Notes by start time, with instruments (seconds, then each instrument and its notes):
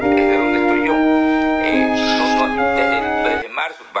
0.00 tuba D4, horn G4, flute A#4, trumpet F5
0.41 horn F4
0.84 horn D#4, tuba D#4, trumpet G5
1.68 tuba C4, flute G#4, trumpet G#5
2.54 horn C#4, tuba C#4, trumpet F5
2.96 horn D#4, trumpet F#5